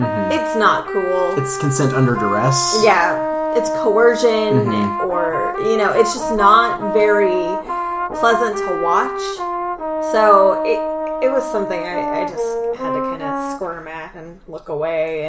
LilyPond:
\new Staff \with { instrumentName = "trombone" } { \time 4/4 \tempo 4 = 141 dis'2 g'2~ | g'4 f'2 dis'4~ | dis'2. f'4 | dis'8 f'8 g'4 f'8 dis'8 f'4 |
dis'2 f'4 dis'8 f'8 | g'2 f'4 dis'4~ | dis'1 | d'4 ais4 c'4 cis'4 | }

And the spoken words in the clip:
it's not cool. Mm-hmm. It's consent under duress. yeah, it's coercion Mm-hmm. or you know, it's just not very pleasant to watch. So it it was something I, I just had to kind of squirm at and look away.